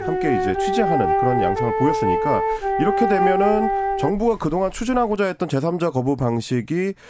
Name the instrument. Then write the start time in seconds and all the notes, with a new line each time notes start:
flute
0.00 F#4
0.54 G4
1.55 A4
2.61 G4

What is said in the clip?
함께 이제 취재하는 그런 양상을 보였으니까 이렇게 되면은 정부가 그동안 추진하고자 했던 제3자 거부 방식이